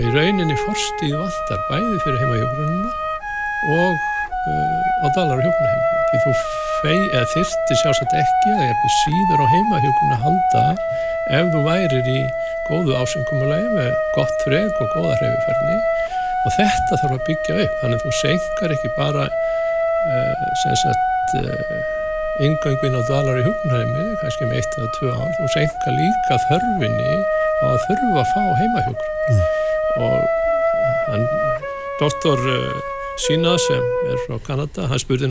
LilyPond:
\new Staff \with { instrumentName = "flute" } { \time 4/4 \tempo 4 = 56 gis'4 dis''2 gis''4 | fis''4 e''4 dis''4 e''8 fis''8 | gis''8 a''8 gis''8 fis''8 e''2 | dis''2 e''4 fis''4 |
dis''2 e''4 fis''4 | dis''2.~ dis''8 e''8 | fis''4 dis''4 fis''4 dis''4 | e''4 dis''8 cis''4. b'4 | }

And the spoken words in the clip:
í rauninni forstíð vantar bæði fyrir heimahjókurununa og á dalar og hjókunaheimilin því þú þyrti sjálfsagt ekki eða ég síður á heimahjókuna halda ef þú værir í góðu ásengumulegi með gott freg og góða hreyfifærni og þetta þarf að byggja upp. Þannig að þú senkar ekki bara uh, sem sagt uh, yngöngvinn á dalar í hjókunheimi kannski með eitt eða tvö ár. Þú senkar líka þörfinni á að þurfa að fá heimahjókun mm. og hann doktor uh, sína sem er frá Kanada, hann spurði